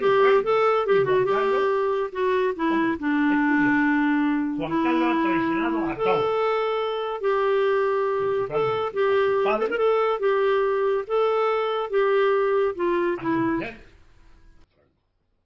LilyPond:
\new Staff \with { instrumentName = "clarinet" } { \time 4/4 \tempo 4 = 141 g'4 a'4 g'8 fis'8 g'4~ | g'4 fis'4 e'4 d'4~ | d'2. e'4~ | e'2 a'2~ |
a'4 g'2. | a'4 g'4. a'16 ais'16 a'4 | g'2 a'2 | g'2 f'4 e'4 | }